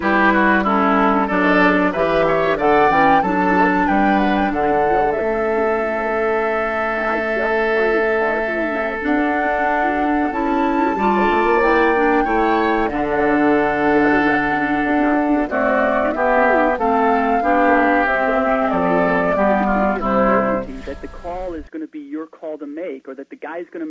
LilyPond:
<<
  \new Staff \with { instrumentName = "flute" } { \time 4/4 \tempo 4 = 93 b'4 a'4 d''4 e''4 | fis''8 g''8 a''4 g''8 fis''16 g''16 fis''4 | e''1~ | e''2 fis''2 |
a''2 g''2 | fis''1 | d''4 e''4 f''2 | e''4 d''2 c''4 | }
  \new Staff \with { instrumentName = "oboe" } { \time 4/4 g'8 fis'8 e'4 a'4 b'8 cis''8 | d''4 a'4 b'4 a'4~ | a'1~ | a'1~ |
a'4 d''2 cis''4 | a'1 | fis'4 g'4 a'4 g'4~ | g'4 a'4 g'8 f'8 e'4 | }
  \new Staff \with { instrumentName = "clarinet" } { \time 4/4 e'4 cis'4 d'4 g'4 | a'8 cis'8 d'2. | cis'1~ | cis'2 d'2 |
e'4 f'4 e'8 d'8 e'4 | d'1 | a4 b4 c'4 d'4 | c'2 b4 g4 | }
  \new Staff \with { instrumentName = "bassoon" } { \time 4/4 g2 fis4 e4 | d8 e8 fis4 g4 d4 | a1~ | a2 d'2 |
cis'4 g8 a16 ais4~ ais16 a4 | d2. d'4 | c'4 b4 a4 b4 | c'4 f4 g4 c4 | }
>>